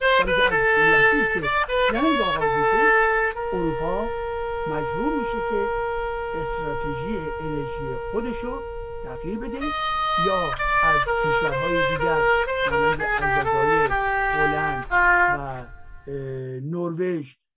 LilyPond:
\new Staff \with { instrumentName = "oboe" } { \time 4/4 \tempo 4 = 125 c''8 b'8 a'2 d''8 b'8 | cis''4 a'2 ais'4~ | ais'1~ | ais'1~ |
ais'1 | dis''2 d''4 ais'4 | c''4 ais'4 c''8 ais'8 gis'8 g'8 | a'4 g'2 f'4 | }